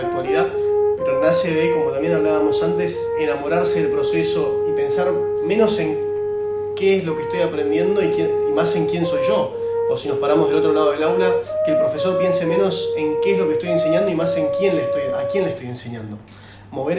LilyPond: \new Staff \with { instrumentName = "horn" } { \time 4/4 \tempo 4 = 123 f'8 g'8 gis'4 c''4 ais'4 | gis'2 ais'4 gis'4~ | gis'1~ | gis'2~ gis'8 ais'4 gis'8~ |
gis'2~ gis'8 c''4 ais'8~ | ais'8 gis'2 ais'4 dis''8~ | dis''8 cis''4 b'8 ais'2 | dis''4 cis''2. | }